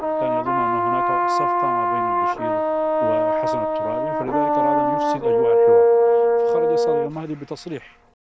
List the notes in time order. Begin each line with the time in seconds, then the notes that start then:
0.00 D#4
0.45 F4
2.36 D#4
4.30 D4
5.19 A#3